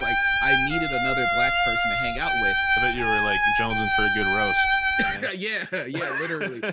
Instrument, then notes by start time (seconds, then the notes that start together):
violin
0.00 G5
0.69 F5
2.21 G5
2.97 G#5
3.69 G5